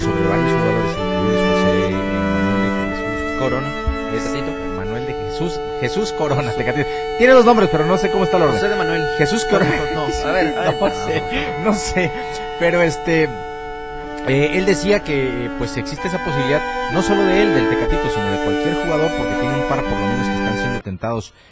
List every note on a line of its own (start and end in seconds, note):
0.00 0.95 E3
0.00 0.96 E4
0.00 0.97 G4
0.00 0.93 B4
0.93 1.93 F#3
0.93 3.85 D4
0.93 1.91 A4
0.93 1.89 D5
1.91 2.92 G3
1.91 2.88 B4
1.91 4.81 E5
2.89 4.84 A3
2.89 15.96 A4
3.85 4.80 C#4
4.80 14.03 D3
4.80 16.90 D4
4.80 15.95 F#5
14.03 15.00 D4
15.00 15.96 C#4
15.95 16.92 B3
15.95 16.92 B4
15.95 17.88 G5
16.90 17.89 C#4
16.90 17.87 E4
16.90 18.86 A4
17.88 20.80 D4
17.88 18.88 D4
17.88 19.82 F#5
18.87 19.83 B3
18.87 20.80 B4
19.83 20.80 G3
19.83 20.80 G5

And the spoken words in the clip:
sobre varios jugadores, incluidos José eh, Manuel de Jesús. Corona. Es, Tecatito. eh, Manuel de Jesús, Jesús Corona, Tecatito. Tiene dos nombres, pero no sé cómo está el orden. José de Manuel. Jesús Corona. No, a ver, a ver. no sé, no sé, pero este, eh, él decía que pues existe esa posibilidad, no solo de él, del Tecatito, sino de cualquier jugador, porque tiene un par por lo menos que están siendo tentados